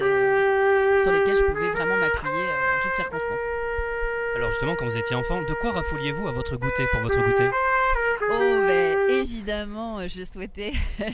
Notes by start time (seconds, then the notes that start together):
0.00 G4
1.54 G#4
1.74 A#4
2.24 C5
3.11 A#4
6.61 B4
7.08 G4
7.52 C5
7.95 A#4
8.20 G#4
8.39 G4